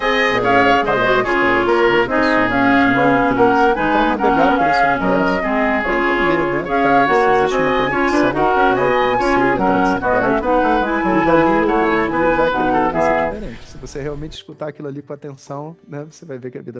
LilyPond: <<
  \new Staff \with { instrumentName = "flute" } { \time 4/4 \tempo 4 = 144 gis''4 f''4 dis''4 cis''4~ | cis''4 dis''4 f''2 | fis''4 gis''4 fis''4 f''4 | dis''2 cis''2 |
f''4 fis''4 gis''2 | fis''4 gis''2 fis''4 | dis''8 e''8 fis''4 gis''2 | fis''8 gis''16 a''16 gis''4 fis''4 e''4 | }
  \new Staff \with { instrumentName = "oboe" } { \time 4/4 dis''4 cis''4 c''4 gis'4 | ais'4 gis'2. | ais'4 b'4 ais'4 gis'4 | ais'4 gis'2. |
cis''2 dis''4 cis''8 b'8 | ais'4 dis''4 cis''8 gis'8 ais'4 | fis'4 b'4. a'8 b'8 gis'8 | cis''4 b'4. a'8 gis'4 | }
  \new Staff \with { instrumentName = "clarinet" } { \time 4/4 gis'2~ gis'8 fis'8 f'4~ | f'4 dis'4 cis'2~ | cis'4 dis'4 cis'2~ | cis'4 c'4 f'2 |
gis'4 fis'2 f'4 | fis'2 f'4 cis'4 | b8 cis'8 dis'4 e'2~ | e'2 dis'4 b4 | }
  \new Staff \with { instrumentName = "bassoon" } { \time 4/4 c'4 cis'4 gis4 cis4 | ais4 c'4 cis'4 b4 | ais4 gis4 ais8 c'16 b16 cis'4 | fis4 gis4 cis2 |
cis'4 ais4 c'4 cis'8 d'8 | dis'8 cis'8 b4 cis'4 fis4 | b8 a8 b8 a8 gis8 fis8 e4 | a4 b4 b,4 e4 | }
>>